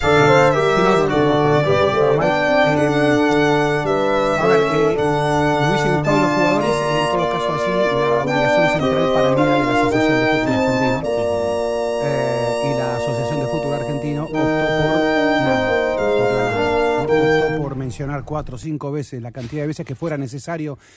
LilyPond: <<
  \new Staff \with { instrumentName = "violin" } { \time 4/4 \tempo 4 = 109 f''4 e''4 d''2 | g''4 fis''2 e''4~ | e''4 fis''2 a''4 | ais''4 d''2 g''4 |
dis''4 f''4 g''4 a''4 | ais''1~ | ais''2 g''2~ | g''4 f''2 g''4 | }
  \new Staff \with { instrumentName = "horn" } { \time 4/4 d''8 c''8 ais'4 a'4 b'8 c''8 | d''4 a'2 b'4 | a'2. d''4~ | d''2 ais'4 d''4 |
c''4. ais'4. c''4 | d''1~ | d''2 ais'2 | c''2 ais'2 | }
  \new Staff \with { instrumentName = "trombone" } { \time 4/4 a'4 g'4 fis'4 g'4 | d'1 | cis'4 d'2 f'4~ | f'2. d'4 |
g'4 f'4 dis'2 | f'1~ | f'2 dis'2~ | dis'2 d'4 ais4 | }
  \new Staff \with { instrumentName = "tuba" } { \time 4/4 d4 g4 d4 g8 a8 | b8 c'8 d'4 d4 g4 | a4 d2 d'4 | ais2. b4 |
c'4 d'4 dis'4 c'4 | ais1~ | ais2 dis4 dis'8 d'8 | c'8 ais8 gis4 ais4 dis4 | }
>>